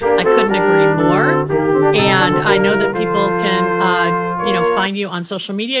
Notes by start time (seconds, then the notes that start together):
0.01 A#3 D4 G4
0.22 A3 C4 F#4 A4
0.46 G3 D4 G4 A#4
0.96 D3 F#4 A4
1.22 C4
1.48 D#3 A#3 G4
1.72 D3 C4
1.81 D4
1.96 C3 D#4 A4
2.17 D3 D4 F#4
2.31 C4
2.44 G3 A#3 D4 A#4
2.69 E4
2.91 F3 F4 A4 C5
4.37 A#3 A#4 C#5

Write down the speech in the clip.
i couldn't agree more and i know that people can uh, you know find you on social media.